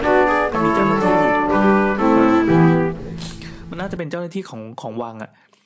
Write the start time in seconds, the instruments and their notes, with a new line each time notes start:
0.00 double bass B3, saxophone D4, viola F#4, trumpet D5
0.27 viola G#4
0.52 double bass A3, saxophone E4, viola A4, trumpet C#5
0.73 double bass G3
0.99 double bass F#3, saxophone D4, trumpet D5
1.48 double bass G3, viola G4, trumpet B4
1.96 double bass A3, saxophone C4, viola E4, trumpet A4
2.47 double bass E3, saxophone B3, trumpet G4